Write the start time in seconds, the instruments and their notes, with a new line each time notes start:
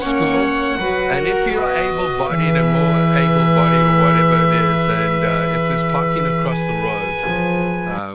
0.00 double bass A#3, saxophone C#4, viola C#5, oboe F#5
0.77 double bass F#3, saxophone F#4, viola B4
1.15 viola A#4
1.54 double bass B3, viola B4, oboe D#5
2.29 double bass E3, saxophone G#4, oboe E5
6.50 oboe G#5
7.26 double bass F3